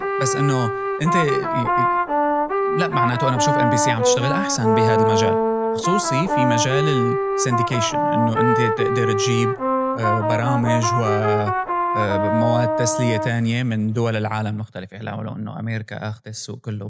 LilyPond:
\new Staff \with { instrumentName = "trombone" } { \time 4/4 \tempo 4 = 144 g'2~ g'8 f'8 g'8 e'8 | f'4 d'4 g'4 f'8 e'8 | d'4. b8 cis'4 a4~ | a2 f'8 e'8 d'4 |
g'2 f'8 e'8 d'4 | a'4 g'2 c'4 | f'8 dis'8 cis'8 dis'8 f'8 g'8 gis'8 fis'8 | f'4 dis'2. | }